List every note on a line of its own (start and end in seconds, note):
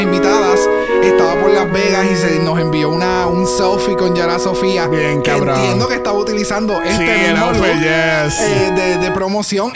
0.00 0.44 C#4
0.00 0.44 E4
0.00 0.83 G#4
0.00 2.52 C#5
0.44 0.86 B3
0.44 0.86 D#4
0.86 1.27 A#3
0.86 1.69 C#4
0.86 1.28 F#4
1.28 1.68 G#3
1.28 1.69 G#4
1.68 2.51 F#3
1.68 6.69 F#4
1.68 2.54 A#4
2.52 6.70 B3
2.52 9.18 B4
2.52 6.67 D#5
6.67 8.37 E4
6.67 9.17 G#5
8.37 9.18 D#4
8.37 9.18 F#4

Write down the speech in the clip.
invitadas. Estaba por Las Vegas y se nos envió una, un selfie con Yara Sofía. Bien, que cabrón. Entiendo que estaba utilizando este Sí, el mismo outfit, look, yes. eh, de, de promoción